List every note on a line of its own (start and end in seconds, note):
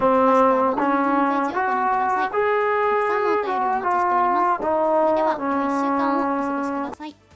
0.00 0.76 C4
0.78 1.54 C#4
1.54 2.31 F#4
2.33 3.46 G#4
3.46 3.83 F#4
3.83 4.60 F4
4.61 5.38 D#4
5.38 6.92 C#4